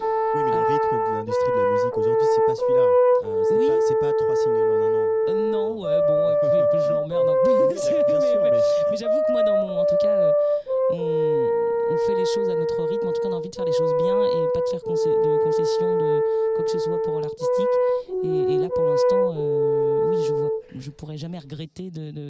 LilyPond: \new Staff \with { instrumentName = "horn" } { \time 4/4 \tempo 4 = 93 a'2 b'4 a'4 | b'4 a'2.~ | a'4 d''2 c''4 | d''2 dis''4 d''4~ |
d''8 c''8 ais'2.~ | ais'4 b'2 a'4~ | a'2. b'4 | fis'4 b'4 a'2 | }